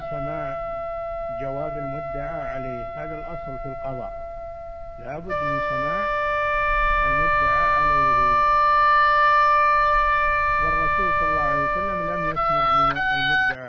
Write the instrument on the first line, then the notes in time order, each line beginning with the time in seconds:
oboe
0.00 E5
5.28 D5
12.35 E5
12.94 F#5